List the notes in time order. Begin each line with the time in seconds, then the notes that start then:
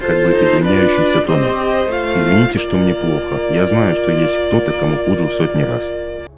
0.00 F4 A4 C5
0.32 D#4
0.60 D4 B4 D5
1.25 C4 G4 C5 D#5
1.86 A3 F4 F5
2.51 A#3 A#4 D5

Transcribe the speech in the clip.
как бы извиняющимся тоном– Извините, что мне плохо. Я знаю, что есть кто-то, кому хуже в сотни раз.